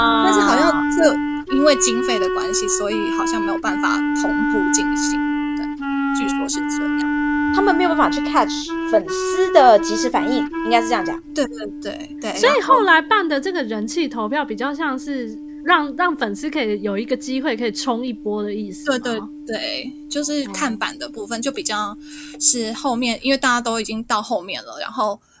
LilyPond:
\new Staff \with { instrumentName = "clarinet" } { \time 4/4 \tempo 4 = 83 d'2 fis'2 | e'4 d'2. | cis'4 d'2. | e'8 fis'4 e'8 d'8 e'4 d'8~ |
d'1~ | d'1~ | d'1~ | d'1 | }